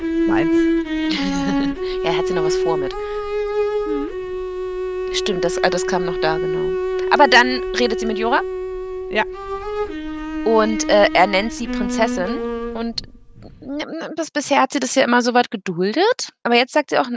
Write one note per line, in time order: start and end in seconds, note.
0.00 0.85 E4
0.85 1.14 D#4
1.15 1.73 C#4
1.76 2.91 F#4
2.91 4.08 G#4
4.09 9.33 F#4
9.34 9.61 G4
9.61 9.89 G#4
9.89 11.63 D#4
11.66 12.23 B3
12.23 12.81 A#3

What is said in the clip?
meins.“ Ja, hat sie noch was vor mit. Mhm. Stimmt, das das kam noch da, genau. Aber dann redet sie mit Jorah. Ja. Und, äh, er nennt sie Prinzessin und bis bisher hat sie das ja immer so weit geduldet, aber jetzt sagt sie auch: